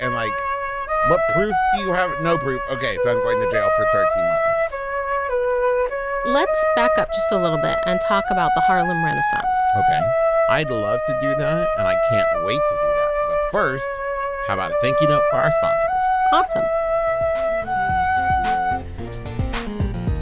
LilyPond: \new Staff \with { instrumentName = "flute" } { \time 4/4 \tempo 4 = 102 cis''4. dis''8 e''8 fis''8 cis''4~ | cis''4 b'4 dis''4 e''4 | cis''4 b'4 cis''4 dis''4 | e''2 fis''4 gis''4 |
fis''4 e''4 dis''2 | e''4 d''2 cis''4~ | cis''4 d''4 e''4 fis''4 | e''2 fis''2 | }